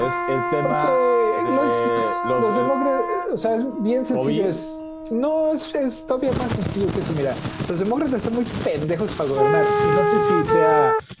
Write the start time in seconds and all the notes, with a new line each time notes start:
0.00 F4
3.29 D#4
9.36 G#4
10.47 A4